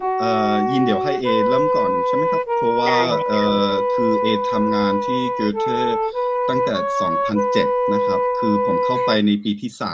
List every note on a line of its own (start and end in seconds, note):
0.00 1.22 F#4
1.23 2.45 B4
2.45 3.06 A#4
3.09 5.51 B4
5.51 6.12 A4
6.12 6.71 B4
6.71 7.32 C#5
7.33 9.17 B4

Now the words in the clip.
เอ่อยินเดี๋ยวให้เอเริ่มก่อนใช่ไหมครับ เพราะว่าเอ่อคือเอทำงานที่เกอเทตั้งแต่ 2007 นะครับ คือผมเข้าไปในปีที่